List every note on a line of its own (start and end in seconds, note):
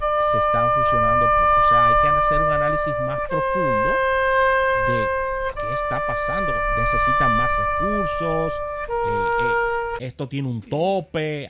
0.00 3.29 D5
3.29 5.51 C5
5.55 8.88 D5
8.88 9.99 A#4